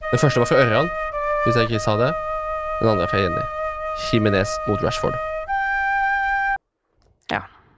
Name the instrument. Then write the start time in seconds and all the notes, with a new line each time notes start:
flute
0.01 D#5
1.12 D5
1.71 D#5
5.47 G5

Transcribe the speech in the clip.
Den første var fra Ørjan, hvis jeg ikke sa det. Den andre er fra Jenny. Jimenez mot Rashford. Ja.